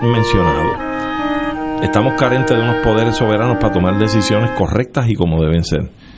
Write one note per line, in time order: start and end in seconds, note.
0.00 0.75 A#3
0.00 0.74 F4
0.00 0.77 D5
0.00 0.76 A#5
0.74 1.14 C4
0.74 4.59 D#4
0.74 1.55 D#5
0.74 1.53 G#5
1.17 1.55 D4
1.53 2.31 D#4
1.53 3.85 A#4
1.53 3.84 G5
2.31 3.08 D#3
3.08 3.46 D#4
3.46 3.84 D4
3.84 4.61 C4
3.84 4.61 C5
3.84 4.61 G#5